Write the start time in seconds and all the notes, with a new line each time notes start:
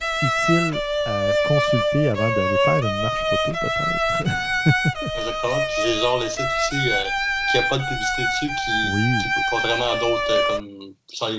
0.01 E5
0.73 D5
2.14 C#5
2.82 D#5
3.53 E5
4.25 F#5
4.94 D#5
6.36 E5
6.71 F#5
7.04 G5
7.78 F#5
8.47 G5
9.88 D5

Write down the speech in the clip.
utile à consulter avant d'aller faire une marche photo, peut-être. Exactement. Puis j'ai genre les sites aussi euh, qui n'ont pas de publicité dessus, qui, qui contrairement à d'autres, euh, comme sans les